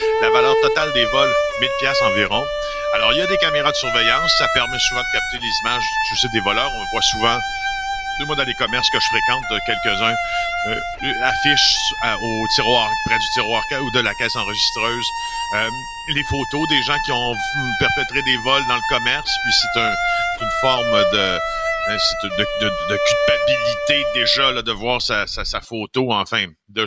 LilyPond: \new Staff \with { instrumentName = "violin" } { \time 4/4 \tempo 4 = 78 a'4 d''4 cis''4 d''4~ | d''4 e''4 fis''4 a''4 | g''2.~ g''16 a''8.~ | a''16 f''2 g''4 a''8.~ |
a''2~ a''16 ais''4.~ ais''16~ | ais''4 a''4. g''4 a''8~ | a''4 g''8 f''4 e''8 d''8 e''8~ | e''4 d''2. | }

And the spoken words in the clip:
La valeur totale des vols, 1000 pièces environ. Alors, il y a des caméras de surveillance. Ça permet souvent de capter les images, tu sais, des voleurs. On voit souvent moi, dans les commerces que je fréquente, de quelques-uns euh, affichent euh, au tiroir, près du tiroir ou de la caisse enregistreuse, euh, les photos des gens qui ont perpétré des vols dans le commerce. Puis c'est un, une forme de, c'est de, de, de culpabilité déjà là, de voir sa, sa, sa photo, enfin, de